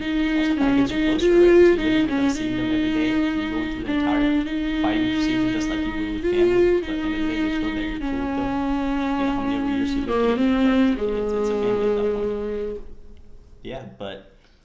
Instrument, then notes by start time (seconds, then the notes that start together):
viola
0.00 D#4
0.57 C#4
0.90 D#4
1.20 F4
1.77 D#4
2.08 C#4
2.34 D#4
3.86 D4
4.45 D#4
6.22 F4
6.82 D#4
8.00 C#4
10.08 A#3
10.36 C4
10.97 G#3